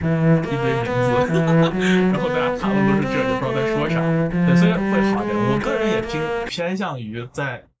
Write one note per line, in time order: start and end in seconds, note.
0.02 0.44 E3
0.44 0.86 A#3
0.86 1.28 B3
1.28 1.71 E3
1.71 2.15 F#3
2.15 2.58 B3
2.62 3.02 G3
3.02 3.43 C4
3.43 3.86 A3
3.87 4.30 E3
4.32 4.75 F3
4.75 5.18 G3
5.18 5.61 G#3
5.62 6.03 A3
6.03 6.46 A#3